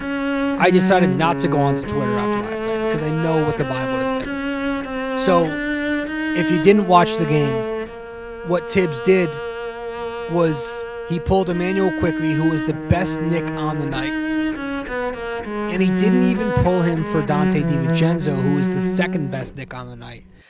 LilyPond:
\new Staff \with { instrumentName = "cello" } { \time 4/4 \tempo 4 = 99 cis'4 fis4 cis4 gis4 | a4 ais4 c'4 cis'4 | c'4 d'4 dis'4 a4~ | a4 ais2.~ |
ais2. dis'4~ | dis'4 dis2 dis'4 | cis'8 b8 ais8 gis8 fis4 b8 ais8 | gis8 fis8 e4 fis2 | }